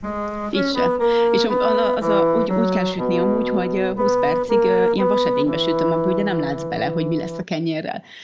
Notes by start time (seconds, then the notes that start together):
0.02 G#3
0.53 C#4
0.73 B3
0.98 A#3
1.47 B3
2.00 E3
2.48 F#3
2.96 B2
3.96 B3
4.48 A#3
4.96 B3
5.45 E3